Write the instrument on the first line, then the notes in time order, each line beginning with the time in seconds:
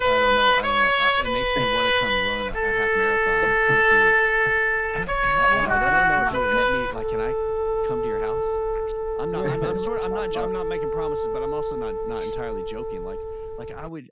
oboe
0.00 B4
0.63 C#5
1.24 B4
2.53 A4
5.07 C#5
5.68 F#4
6.33 B4
6.94 A4